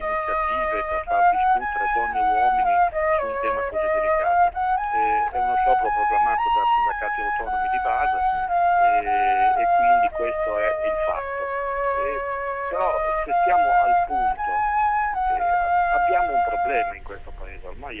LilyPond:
\new Staff \with { instrumentName = "flute" } { \time 4/4 \tempo 4 = 113 dis''2 f''8 fis''8 gis''4 | fis''4 f''8 dis''8 cis''4 dis''4 | f''8 fis''8 gis''4 fis''4 gis''4 | ais''4 gis''4 fis''2 |
f''4 fis''4 f''4 dis''4~ | dis''4 cis''2. | dis''4 f''4. fis''8 gis''4~ | gis''8 fis''8 f''2. | }